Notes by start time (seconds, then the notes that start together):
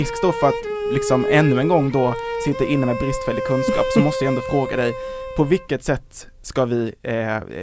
0.00 A#4
0.63 G#4
1.91 A#4
2.51 C5